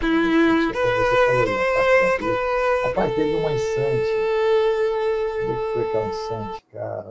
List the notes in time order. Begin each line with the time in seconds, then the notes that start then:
0.01 E4
0.73 B4
1.45 C5
2.20 B4
2.96 A4